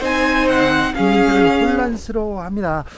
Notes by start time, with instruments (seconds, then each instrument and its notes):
0.00 cello C4, viola D#4, violin C5 G#5
0.48 violin F#5
0.94 cello C#4, viola C#4, violin G#4 F5